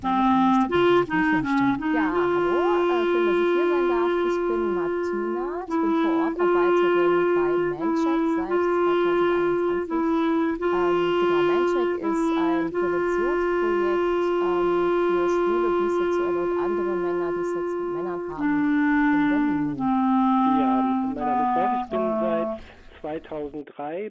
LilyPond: \new Staff \with { instrumentName = "clarinet" } { \time 4/4 \tempo 4 = 85 c'4 f'8 dis'8 cis'8 dis'8 f'4~ | f'1 | e'4 f'2 e'4 | f'2 e'4 f'4~ |
f'4 e'4 f'2~ | f'1~ | f'2 d'2 | c'2 b4 a4 | }